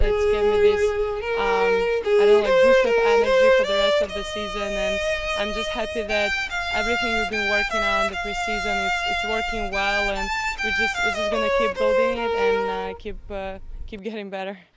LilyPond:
\new Staff \with { instrumentName = "violin" } { \time 4/4 \tempo 4 = 148 gis'2. ais'4~ | ais'4 gis'4 c''4 ais'4 | c''4 d''4 dis''2~ | dis''2. g''4 |
f''2 g''4 e''4 | f''1 | g''4 a''4 g''4 f''8 dis''8 | cis''4 c''4 ais'2 | }